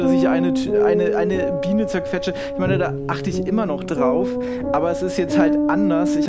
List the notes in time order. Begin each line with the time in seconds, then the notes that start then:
0.00 C4
0.67 G#3
1.33 C#4
2.65 C#3
3.31 F#3
3.95 B3
4.62 C#4
5.29 D4